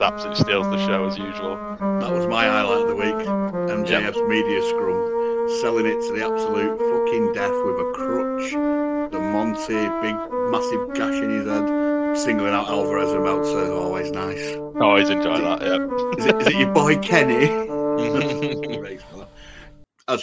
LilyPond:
\new Staff \with { instrumentName = "bassoon" } { \time 4/4 \tempo 4 = 102 gis4 g4 gis4 g8 f8 | c'8 ais8 a8 g8 f4 ais4~ | ais2~ ais8 a4 ais8~ | ais8 b4 c'4 d'4 dis'8~ |
dis'8 e'4 b4 cis'4 d'8~ | d'4. d2~ d8~ | d4 d'4. cis'8 b8 a8 | g4 a4 d2 | }